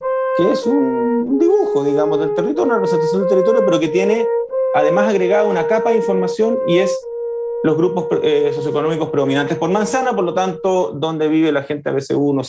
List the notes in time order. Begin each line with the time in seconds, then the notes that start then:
0.01 C5
0.62 A#4
1.29 G#4
2.54 A#4
3.18 C5
3.83 A#4
4.49 C5
5.11 A#4
6.39 C5
7.02 A#4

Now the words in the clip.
que es un dibujo, digamos, del territorio, una representación del territorio, pero que tiene además agregado una capa de información y es los grupos eh, socioeconómicos predominantes por manzana, por lo tanto, donde vive la gente ABC1,